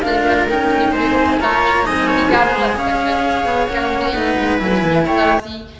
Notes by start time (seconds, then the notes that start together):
0.00 D4 F4 A#4 F5
0.48 C#4 D#4 G5
0.92 C4 C5 G#5
1.40 A#3 F4 C#5 A#5
1.83 C4 D#4 D#5 G#5
2.07 C#5
2.30 A#3 G#4 C5
2.55 G#3
2.76 C#4 C#5 F5
3.45 B3
3.66 A#3 C#4 F#5
4.13 A3 D#4 B4
4.38 G#3
4.58 F#3 E4 G#5
4.83 E3
5.05 A3 C#5 G5